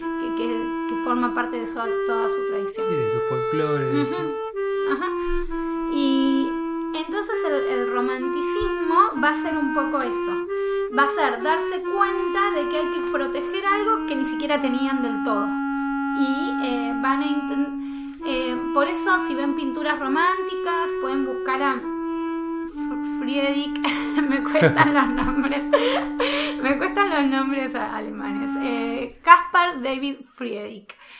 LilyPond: \new Staff \with { instrumentName = "clarinet" } { \time 4/4 \tempo 4 = 66 e'2 g'4 a'4~ | a'4 g'8 f'8 e'2 | g'4 f'4 dis'4 f'8 g'8 | gis'8 fis'8 f'2 dis'4 |
cis'1 | e'2 fis'2 | e'4 d'2.~ | d'2. cis'4 | }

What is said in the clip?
que, forma parte de toda su tradición. Sí, de su folclore. Ajá. Y entonces el, el, romanticismo va a ser un poco eso. Va a ser darse cuenta de que hay que proteger algo que ni siquiera tenían del todo. Y eh, van a intentar eh, por eso, si ven pinturas románticas, pueden buscar a Friedrich. me cuestan los nombres. me cuestan los nombres alemanes. Eh, Caspar David Friedrich.